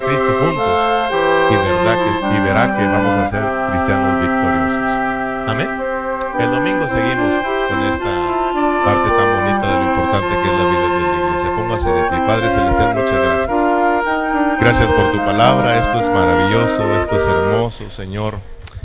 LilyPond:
<<
  \new Staff \with { instrumentName = "flute" } { \time 4/4 \tempo 4 = 109 e''4 f''4 g''4 a''4 | g''4. f''8 e''2~ | e''2~ e''8 c''4 g''8~ | g''2~ g''8 a''4.~ |
a''8 g''2 a''4.~ | a''4. g''4 f''4 e''8~ | e''8 f''4 g''2 f''8~ | f''2 dis''2 | }
  \new Staff \with { instrumentName = "oboe" } { \time 4/4 c''1~ | c''4 b'4 g'2~ | g'1~ | g'8 c''2. d''8~ |
d''4. c''2~ c''8~ | c''4. cis''8 c''4 ais'8 c''8~ | c''8 ais'2 c''4. | ais'8 c''8 ais'4. a'8 ais'4 | }
  \new Staff \with { instrumentName = "clarinet" } { \time 4/4 g'4 a'4 g'4 f'8 e'8 | d'8 c'8 d'4 c'2~ | c'2.~ c'8 d'8~ | d'8 e'8 f'8 g'8 e'8 f'4.~ |
f'4. e'4 f'4.~ | f'2 e'8 f'4 g'8~ | g'8 f'4 dis'2~ dis'8~ | dis'4 d'4 dis'8 f'8 g'4 | }
  \new Staff \with { instrumentName = "bassoon" } { \time 4/4 c'4 a4 e4 f4 | g2 c2~ | c2~ c8 c'4 b8~ | b8 c'8 d'8 e'8 c'8 f'8 e'8 d'8 |
c'8 ais8 g8 c'4 f4.~ | f4. ais8 c'8 cis'4 c'8~ | c'8 d'4 dis'8 d'8 c'8 ais8 gis8 | g8 gis8 ais4 c'4 ais4 | }
>>